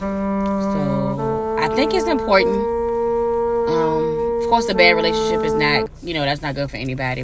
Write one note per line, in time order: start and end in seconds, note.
0.00 1.16 G3
1.16 2.34 A3
2.37 4.72 A#3
4.72 5.86 A3